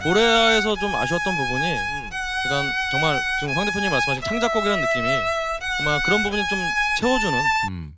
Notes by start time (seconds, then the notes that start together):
0.00 F#5
0.75 G#5
2.11 F#5
3.47 G#5
4.21 E5
5.60 F#5
6.32 G#5
7.02 A5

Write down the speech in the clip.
고레아에서 좀 아쉬웠던 부분이 음. 그러니까 정말 지금 황 대표님 말씀하신 창작곡이라는 느낌이 정말 그런 부분을 좀 채워주는 음.